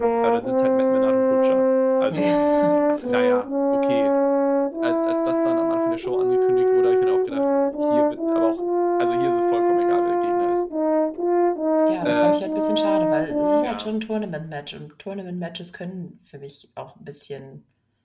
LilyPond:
\new Staff \with { instrumentName = "horn" } { \time 4/4 \tempo 4 = 140 ais4 c'2.~ | c'4 d'2 b4 | cis'2. e'4~ | e'2 fis'2~ |
fis'4 cis'4 d'4 e'4 | f'1~ | f'4 dis'4 f'4 dis'4 | d'4 dis'2 d'4 | }